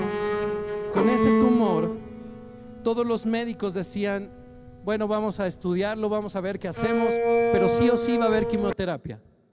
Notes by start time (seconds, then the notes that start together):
0.00 G#3
0.99 A3
1.93 B3
6.77 A#3